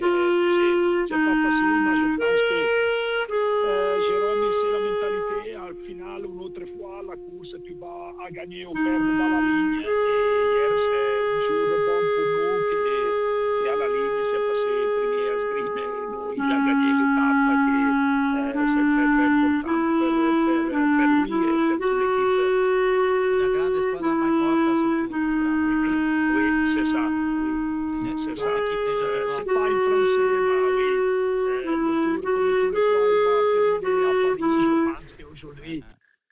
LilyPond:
\new Staff \with { instrumentName = "clarinet" } { \time 4/4 \tempo 4 = 55 f'4 dis'4 ais'4 gis'4~ | gis'4 f'2. | dis'4 gis'2.~ | gis'2. cis'4~ |
cis'4 d'4 e'4 d'8 e'8 | fis'2 e'4 dis'4~ | dis'2 gis'4 fis'4~ | fis'4 e'8 fis'8 gis'4 fis'8 e'8 | }